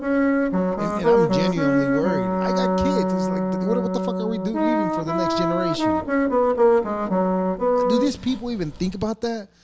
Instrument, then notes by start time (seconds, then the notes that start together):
bassoon
0.00 C#4
0.52 F#3
0.76 G#3
1.03 A#3
1.28 F#3
1.55 C#4
2.02 F#3
4.52 D#4
5.07 E4
5.78 D#4
6.06 C#4
6.29 B3
6.56 A#3
6.84 G#3
7.09 F#3
7.58 B3